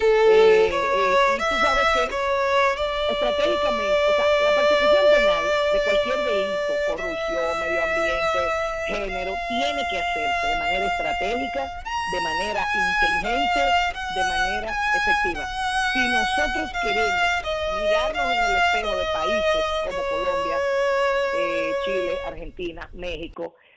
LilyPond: \new Staff \with { instrumentName = "violin" } { \time 4/4 \tempo 4 = 86 a'4 cis''4 e''4 cis''4 | d''1~ | d''2 e''2~ | e''4 f''2.~ |
f''4 ais''4 gis''4 f''4 | fis''4 gis''4 fis''2 | f''4 dis''4 f''4 dis''4~ | dis''8 cis''2.~ cis''8 | }